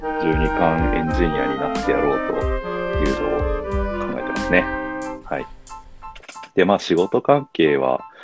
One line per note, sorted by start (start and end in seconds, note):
0.00 0.52 D#3
0.00 0.77 D#4
0.00 1.06 A#4
0.00 1.56 G5
0.52 0.78 D#4
0.77 1.05 D4
0.77 1.03 F4
1.04 1.29 C4
1.04 1.30 D#4
1.04 1.81 D#5
1.29 1.55 A#3
1.29 1.56 D4
1.56 1.81 A3
1.56 1.81 C4
1.56 2.07 F5
1.81 2.07 B3
1.81 2.07 D4
1.81 2.33 D5
2.07 2.60 C4
2.07 2.33 D#4
2.07 2.59 D#5
2.33 2.59 G4
2.33 3.63 C5
2.61 3.13 F3
2.61 2.86 G#4
2.61 4.16 D5
2.86 3.12 G4
3.13 3.65 D3
3.13 3.38 F4
3.38 3.63 G#4
3.63 4.18 G3
3.63 3.89 G4
3.63 4.15 B4
3.89 4.16 F4
4.16 5.22 C3
4.16 5.20 D#4
4.16 5.21 G4
4.16 5.20 C5